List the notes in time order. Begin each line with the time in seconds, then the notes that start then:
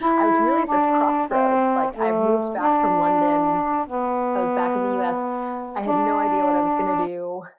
0.01 E4
0.65 D4
1.27 C4
1.94 A3
2.58 D4
3.87 B3
5.83 D4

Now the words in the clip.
I was really at this crossroads. Like I moved back from London. I was back in the US. I had no idea what I was going to do,